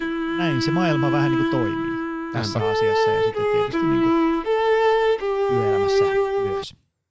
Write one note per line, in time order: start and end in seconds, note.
0.00 2.57 E4
2.59 3.33 A4
3.33 3.70 G#4
3.72 4.44 E4
4.44 5.19 A4
5.20 6.64 G4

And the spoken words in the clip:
näin se maailma vähän niin kuin toimii tässä Näinpä. asiassa ja sitten tietysti niin kuin työelämässä myös.